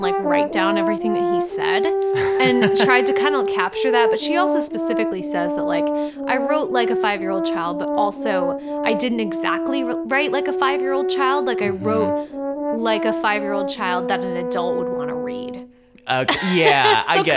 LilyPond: \new Staff \with { instrumentName = "horn" } { \time 4/4 \tempo 4 = 122 g'8 d'8 e'4 f'4 g'4~ | g'2.~ g'8 a'8~ | a'8 d'4 e'4 d'4.~ | d'8 cis'4 fis'4 e'4 d'8~ |
d'8 cis'4 d'4 e'4.~ | e'8 fis'2.~ fis'8 | d'4 cis'8 d'8 e'4 cis'4 | b1 | }